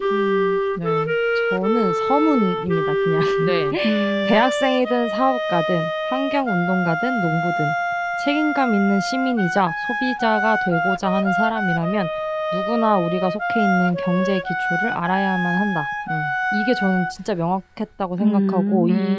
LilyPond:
\new Staff \with { instrumentName = "clarinet" } { \time 4/4 \tempo 4 = 112 g'4. a'8 ais'4 a'4~ | a'4 g'2 d''4~ | d''4 dis''2. | f''1~ |
f''4. fis''8 gis''4 fis''4 | f''8 dis''8 f''8 fis''8 dis''2~ | dis''4 f''4 cis''4 fis''4 | gis''2 fis''2 | }